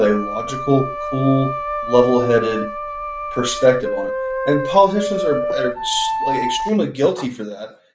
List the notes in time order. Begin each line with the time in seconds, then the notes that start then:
0.00 D5
3.82 C5
4.78 D5
5.74 A5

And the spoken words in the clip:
a logical, cool, level-headed perspective on it. And politicians are, are like extremely guilty for that